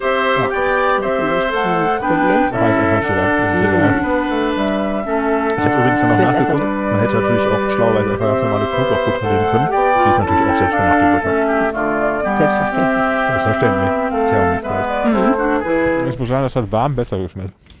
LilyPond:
<<
  \new Staff \with { instrumentName = "flute" } { \time 4/4 \tempo 4 = 119 e''4 g''4 e''4 fis''4 | g''4 e''4 fis''2~ | fis''4 e''2 fis''4~ | fis''4 d''2.~ |
d''16 e''2 fis''4 g''8.~ | g''16 a''8 g''8 f''4 e''4 d''8.~ | d''4~ d''16 e''2~ e''8. | f''4 e''8 d''8 c''4 b'4 | }
  \new Staff \with { instrumentName = "oboe" } { \time 4/4 c''4 d''4 c''2 | b'4 a'2. | b'2 a'2~ | a'4 b'2.~ |
b'16 c''2. d''8.~ | d''16 a'2~ a'8 g'8 f'8.~ | f'16 g'2.~ g'8. | a'4 b'4 e'8 fis'8 gis'4 | }
  \new Staff \with { instrumentName = "clarinet" } { \time 4/4 g'2. a'4 | d'4 e'4 d'2~ | d'2 cis'4 d'4~ | d'2 g'2~ |
g'2~ g'16 a'4 g'8 f'16~ | f'16 e'4 d'4 cis'4 a8.~ | a16 b4 c'2~ c'8.~ | c'4 b4 c'8 d'8 e'4 | }
  \new Staff \with { instrumentName = "bassoon" } { \time 4/4 c'4 b4 c'4 a4 | b4 cis'4 d'4. cis'8 | b8 a8 g4 a4 d4~ | d4 g2.~ |
g16 c'4 b4 a4 b8.~ | b16 cis'4 d'4 a4 d8.~ | d16 g4 c'4.~ c'16 b4 | a4 gis4 a4 e4 | }
>>